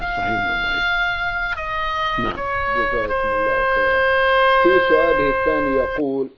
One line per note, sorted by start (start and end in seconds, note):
0.00 1.56 F5
1.56 2.34 D#5
2.36 3.08 C#5
3.08 6.00 C5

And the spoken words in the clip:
الصحيح من الضعيف. نعم. جزاكم الله خيرا. في سؤاله الثاني يقول